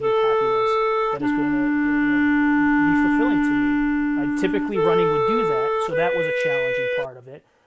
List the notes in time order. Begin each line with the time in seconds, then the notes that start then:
0.00 A4
1.19 D4
4.73 A4
5.90 B4